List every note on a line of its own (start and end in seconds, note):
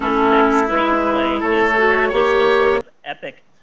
0.00 0.69 A3
0.00 0.66 C#4
0.00 1.39 E4
0.00 0.68 A4
0.66 1.41 G#3
0.66 1.72 E4
0.66 1.39 B4
1.39 2.12 A3
1.39 2.09 A4
1.39 2.81 C#5
1.77 2.12 F#4
2.09 2.81 A#3
2.09 2.81 G4
2.09 2.80 C#5